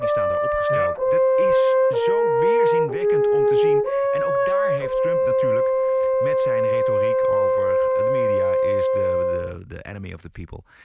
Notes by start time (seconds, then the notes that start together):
0.00 D5
0.98 C5
1.93 A#4
2.89 G#4
3.84 C#5
4.80 C5